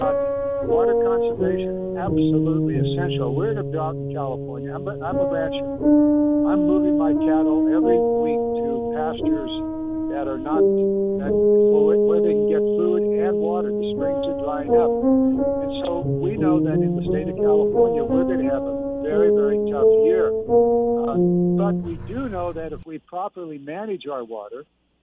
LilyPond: \new Staff \with { instrumentName = "tuba" } { \time 4/4 \tempo 4 = 88 cis'4 ais4 fis4 dis4 | cis2.~ cis8 cis'8~ | cis'8 d'2 dis'4 ais8~ | ais4. dis'2 g8~ |
g8 gis2.~ gis8~ | gis8 cis'4 ais8 c'8 cis'4 cis8 | dis8 f8 fis8 gis8 ais8 c'8 cis'4 | gis4 a4 ais4 f4 | }